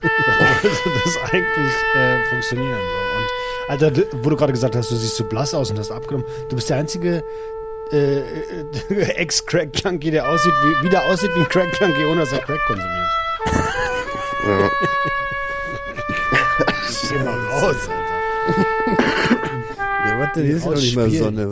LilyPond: \new Staff \with { instrumentName = "oboe" } { \time 4/4 \tempo 4 = 94 a'4 b'4 a'2 | b'2 a'2~ | a'1~ | a'1 |
d''4 c''8 b'8 c''4. d''8 | e''4 a'8 b'8 cis''2~ | cis''4 d''4. cis''8 b'4 | a'2. g'4 | }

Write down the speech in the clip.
dann sollte das eigentlich äh, funktionieren. So. Und Alter, wo du gerade gesagt hast, du siehst so blass aus und hast abgenommen, du bist der einzige äh, äh, Ex-Crack-Junkie, der aussieht, wie, wieder aussieht wie ein Crack-Junkie, ohne dass er Crack konsumiert. Ja. Geh mal raus, Alter. Ja, warte, hier ist ja noch nicht mal. Sonne.